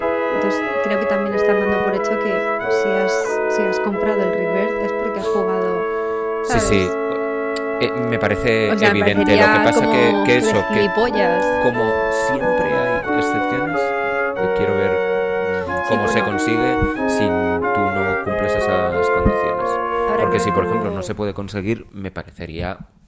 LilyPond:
<<
  \new Staff \with { instrumentName = "trumpet" } { \time 4/4 \tempo 4 = 92 e''2 dis''4 e''4 | fis''4 b'4 e''2 | cis''2 e''2~ | e''2 fis''4. g''8 |
a''4 gis''4 a''4 gis''4 | fis''4 f''4 fis''2 | gis''4 fis''4 gis''8 fis''8 f''4 | dis''4 f''8 dis''8 cis''4 c''4 | }
  \new Staff \with { instrumentName = "horn" } { \time 4/4 b'4 cis''4 b'2 | cis''4 fis'4 b'2 | a'1~ | a'1~ |
a'4 b'4 cis''4 b'4 | a'8 b'8 cis''2.~ | cis''8 b'8 ais'4 gis'4. ais'8 | c''2~ c''8 ais'4 a'8 | }
  \new Staff \with { instrumentName = "trombone" } { \time 4/4 gis'2~ gis'8 fis'8 e'4~ | e'4 dis'4 e'2~ | e'2 cis'2~ | cis'2 d'2 |
e'4 d'4 e'4 d'8 e'8 | fis'4 gis'4 ais'2 | f'4 fis'4 dis'4 f'8 g'8 | gis'8 fis'8 f'2. | }
  \new Staff \with { instrumentName = "tuba" } { \time 4/4 e'8 dis'8 cis'4 gis2 | a2 gis2 | a1~ | a2 d'2 |
cis'4 b4 a4 b8 cis'8 | d'4 cis'4 fis2 | cis'4 dis'4 c'4 cis'4 | gis4 a4 ais4 f4 | }
>>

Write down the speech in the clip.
Entonces, creo que también están dando por hecho que si has, si has comprado el Rebirth es porque has jugado. ¿sabes? Sí, sí. Eh, me parece O sea, me evidente. Lo que pasa como que, eso, que como siempre hay excepciones, eh, quiero ver mm, cómo se bueno. consigue si tú no cumples esas condiciones. Habrá Porque si, por ejemplo, no se puede conseguir, me parecería